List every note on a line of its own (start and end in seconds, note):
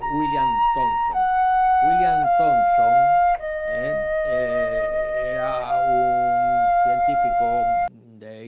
0.00 1.12 A#5
1.12 2.24 F#5
2.24 3.37 F5
3.38 5.64 D#5
5.67 7.88 F5